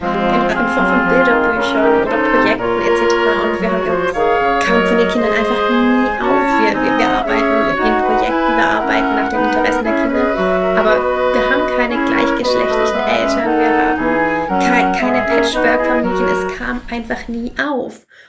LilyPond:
<<
  \new Staff \with { instrumentName = "flute" } { \time 4/4 \tempo 4 = 116 f'4 gis'2 ais'4 | c''4 cis''2. | f''4 dis''2 gis''4 | a''4 gis''8 fis''8 e''4 fis''4 |
gis''4 fis''2 e''8 dis''8 | e''4 dis''2 cis''4 | dis''4 e''4 fis''4 gis''4 | fis''4 e''4 dis''4 cis''4 | }
  \new Staff \with { instrumentName = "oboe" } { \time 4/4 c'4 f'2~ f'8 g'8 | a'4 ais'2~ ais'8 c''8 | cis''2 c''2 | cis''4 dis''4 cis''4. b'8~ |
b'4 ais'4 b'8 ais'8 gis'8 b'8~ | b'8 ais'8 b'2 gis'8 ais'8 | b'2 a'4 gis'4 | ais'4 gis'4 fis'8 gis'8 ais'4 | }
  \new Staff \with { instrumentName = "clarinet" } { \time 4/4 gis4 c'2 cis'4 | dis'4 f'2 fis'4 | gis'4 ais'4 gis'2 | fis'8 e'8 dis'4 gis'4 fis'4 |
e'4 cis'4 dis'4 e'8 gis'8 | fis'2. e'4 | fis'4 b8 cis'8 dis'2 | cis'4 b8 cis'8 dis'8 e'8 fis'4 | }
  \new Staff \with { instrumentName = "bassoon" } { \time 4/4 f4. fis8 f8 dis8 cis8 dis8 | cis8 c8 ais,8 ais4 gis8 fis8 f8 | dis8 cis8 fis4 gis2 | cis'4 c'4 cis'4 dis'4 |
e'2 b4 cis'4 | fis4 b2 cis'4 | b8 a8 gis4 dis4 e4 | fis4 gis8 ais8 b4 fis4 | }
>>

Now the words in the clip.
In, in Form von Bilderbüchern oder Projekten etc. Und wir haben es kam von den Kindern einfach nie auf. Wir, wir, wir arbeiten in Projekten, wir arbeiten nach den Interessen der Kinder, aber wir haben keine gleichgeschlechtlichen Eltern, wir haben ke keine Patchwork-Familien, es kam einfach nie auf.